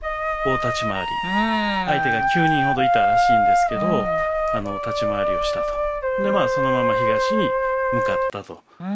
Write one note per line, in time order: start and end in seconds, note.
0.02 0.93 D#5
0.93 1.85 A#5
1.85 2.77 G5
2.77 3.68 F5
3.68 4.60 D#5
4.63 6.02 D5
6.02 8.30 C5